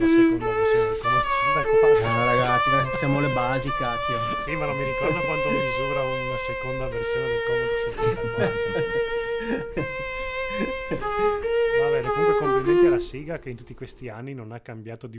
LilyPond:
\new Staff \with { instrumentName = "viola" } { \time 4/4 \tempo 4 = 147 e'4 a'4. d''8 cis''4 | a'4 cis''4 d''4 c''4~ | c''4 d''2 c''4~ | c''1~ |
c''4 ais'2~ ais'8 a'8 | ais'1 | c''2. gis'4 | ais'4. gis'4 g'8 f'4 | }